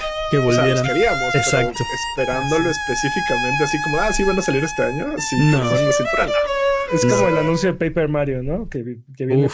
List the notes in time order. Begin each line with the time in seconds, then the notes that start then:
0.00 D#5
0.83 F5
1.74 A#5
2.17 G#5
5.16 A5
5.62 D5
6.05 E5
6.27 D5
6.46 C#5
6.87 B4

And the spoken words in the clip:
que O sea, los volvieran. queríamos, Exacto. pero esperándolo Ah, específicamente, así como, ah, sí van a salir este año, así No. no. en la cintura, no. Es No. como el anuncio de Paper Mario, ¿no? Que, vi- que viene Uf.